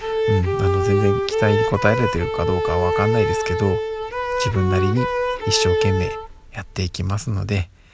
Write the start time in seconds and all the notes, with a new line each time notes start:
0.00 A4
0.45 G4
1.30 A4
1.74 B4
2.19 A4
4.10 B4
4.54 F#4
4.95 B4
5.40 A4